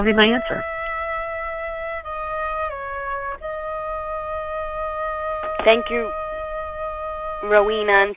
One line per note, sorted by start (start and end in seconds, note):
0.03 2.03 E5
2.03 2.69 D#5
2.69 3.36 C#5
3.40 8.11 D#5